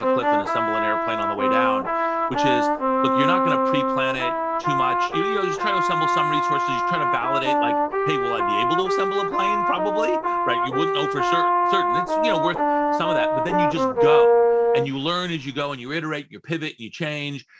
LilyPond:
\new Staff \with { instrumentName = "trombone" } { \time 4/4 \tempo 4 = 129 c'8 d'8 e'2 c'4 | e'4 d'4 c'2~ | c'4 e'4 f'4 g'4 | f'2.~ f'8 e'8 |
d'4 g'4 f'4 g'4 | f'4 dis'4 f'4 g'4 | f'2 dis'4 d'4 | dis'4 d'8 c'8 ais2 | }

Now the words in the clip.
a cliff and assemble an airplane on the way down, which is look, you're not going to pre-plan it too much. You, you know, just try to assemble some resources. You try to validate, like, hey, will I be able to assemble a plane? Probably, right? You wouldn't know for certain. Certain. It's you know worth some of that, but then you just go and you learn as you go and you iterate, you pivot, you change,